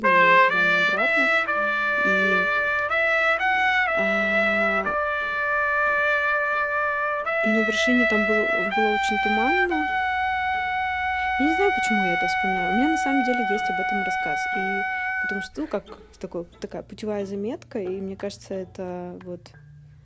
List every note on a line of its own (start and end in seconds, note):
0.03 0.49 C5
0.49 0.97 D5
0.97 1.45 E5
1.46 2.89 D5
2.89 3.38 E5
3.39 3.87 F#5
3.87 4.84 E5
4.85 7.25 D5
7.25 8.70 E5
8.70 9.67 G5
9.69 15.50 F#5